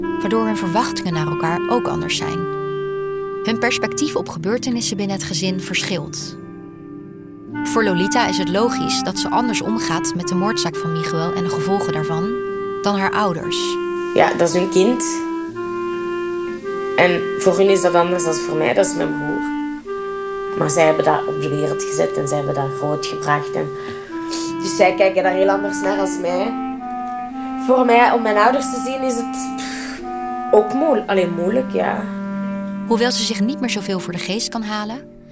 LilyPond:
\new Staff \with { instrumentName = "clarinet" } { \time 4/4 \tempo 4 = 56 e'4 f'4 g'2 | e'2. d'4 | c'8 d'8 e'8 f'8 g'2~ | g'8 f'4 e'4 f'4 g'8~ |
g'8 f'4 d'4 g'4.~ | g'2~ g'8 e'4 d'8~ | d'8 c'8 b8 c'2~ c'8 | b4 g2. | }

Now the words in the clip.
waardoor hun verwachtingen naar elkaar ook anders zijn. Hun perspectief op gebeurtenissen binnen het gezin verschilt. Voor Lolita is het logisch dat ze anders omgaat met de moordzaak van Miguel en de gevolgen daarvan dan haar ouders. Ja, dat is hun kind. En voor hun is dat anders dan voor mij, dat is mijn broer. Maar zij hebben dat op de wereld gezet en zij hebben dat groot gebracht. En... Dus zij kijken daar heel anders naar als mij. Voor mij, om mijn ouders te zien, is het pff, ook moeilijk. Alleen moeilijk, ja. Hoewel ze zich niet meer zoveel voor de geest kan halen,